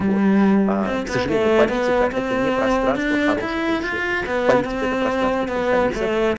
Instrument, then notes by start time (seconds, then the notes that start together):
cello
0.00 G3
0.85 C4
1.08 B3
1.28 A3
1.68 B3
2.11 C4
2.95 D4
3.40 E4
3.82 F4
4.26 B3
4.64 C4
5.48 B3
5.94 A3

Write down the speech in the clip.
год. А, к сожалению, политика– это не пространство хороших решений. Политика– это пространство компромиссов,